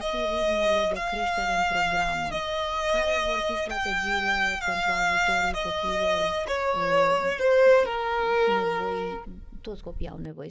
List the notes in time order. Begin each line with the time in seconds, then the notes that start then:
0.00 D#5
0.95 F5
2.30 D#5
3.69 G5
4.61 F5
5.53 D#5
6.47 C#5
7.38 C5
7.85 A#4